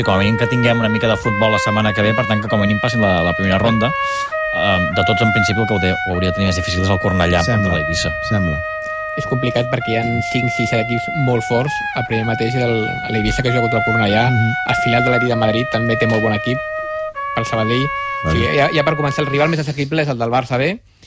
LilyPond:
\new Staff \with { instrumentName = "trumpet" } { \time 4/4 \tempo 4 = 98 ais'2 c''4 cis''4 | dis''2 cis''4 dis''4 | f''4 fis''4 dis''2~ | dis''1 |
f''2~ f''8 fis''8 gis''8 fis''16 gis''16 | fis''2 f''4 fis''4 | f''4 dis''2. | cis''1 | }